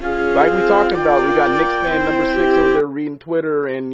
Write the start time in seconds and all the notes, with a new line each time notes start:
0.00 C#4 F4 G#4 F5
0.48 C4
0.92 A#3 D5 G5
1.85 C4 E4 C5
2.34 G4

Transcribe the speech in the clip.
like we talking about, we got Knicks fan number six over there reading Twitter, and